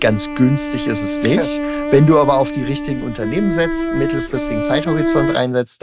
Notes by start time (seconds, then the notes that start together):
0.00 D4
3.20 E4
4.34 D4
4.85 E4